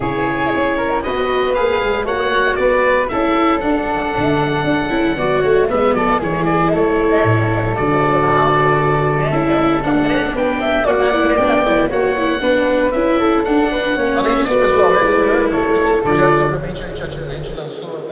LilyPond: <<
  \new Staff \with { instrumentName = "oboe" } { \time 4/4 \tempo 4 = 116 cis''2 dis''4 f''4 | fis''4 d''4 e''4 fis''4~ | fis''2. e''8 d''8 | cis''8 d''8 cis''2 d''4~ |
d''2 e''4 fis''4 | g''4 fis''4 g''4 fis''4~ | fis''4 e''4 fis''4. e''8 | d''2 cis''4 d''4 | }
  \new Staff \with { instrumentName = "flute" } { \time 4/4 gis'4. ais'8 b'2 | cis''4 b'4 a'2~ | a'2 d''8 cis''8 b'8 a'8 | gis'4 a'2.~ |
a'1 | b'8 e''8 d''2 cis''4 | b'4. a'4 b'8 cis''4 | b'2 a'2 | }
  \new Staff \with { instrumentName = "viola" } { \time 4/4 e'2 fis'4 gis'4 | fis'2 e'4 d'4~ | d'4. e'8 fis'4 b4 | e'2. fis'4~ |
fis'2 e'4 d'4~ | d'4 fis'8 e'8 d'8 e'8 fis'8 e'8 | d'4 e'4 d'4 cis'4 | fis'4 e'2 f'4 | }
  \new Staff \with { instrumentName = "tuba" } { \time 4/4 cis4 cis'4 b4 ais8 gis8 | ais4 b4 cis'4 d'4 | d4 d'8 cis'8 b8 a8 gis8 fis8 | e4 a4 a,4 d4~ |
d2 cis'4 d'4 | b4 ais4 b4 ais4 | b4 cis'4 d'4 ais4 | b8 a8 gis4 a4 d4 | }
>>